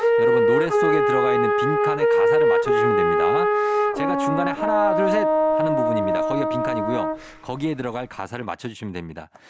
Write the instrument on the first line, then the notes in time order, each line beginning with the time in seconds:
trombone
0.00 A#4
0.70 G#4
1.98 A#4
2.65 G#4
3.95 C#4
4.57 D#4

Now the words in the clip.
여러분, 노래 속에 들어가 있는 빈칸의 가사를 맞춰주시면 됩니다. 제가 중간에 하나, 둘, 셋 하는 부분입니다. 거기가 빈칸이고요. 거기에 들어갈 가사를 맞춰주시면 됩니다.